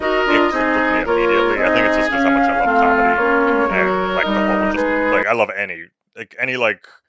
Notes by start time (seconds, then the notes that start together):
0.00 D#4 F#4 A#4 D#5
0.26 D4 F4
0.51 C4 D#4 G#4
1.05 A#3 F4 A#4 C#5
1.54 C4 D#4 G#4 D#5
2.08 C#4 F5
2.63 A3 C4 F4
3.15 A#3 C#4 C#5
3.68 F#3 F#4 A#4
4.21 G3 D#4 D#5
4.74 G#3 G#4 B4